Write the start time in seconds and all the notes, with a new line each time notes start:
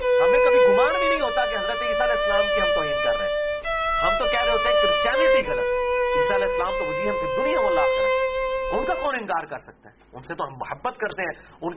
0.00 B4
0.88 C#5
1.18 D5
3.64 E5
4.21 D5
5.12 C5
5.44 B4
6.65 C5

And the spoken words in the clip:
ہمیں کبھی گمان بھی نہیں ہوتا کہ حضرت عیسیٰ علیہ السلام کی ہم توہین کر رہے ہیں۔ ہم تو کہہ رہے ہوتے ہیں کرسچینٹی غلط ہے۔ عیسیٰ علیہ السلام تو مجھے ہم پھر دنیا میں اللہ کریں ان کا کون انکار کر سکتا ہے؟ ان سے تو ہم محبت کرتے ہیں۔ ان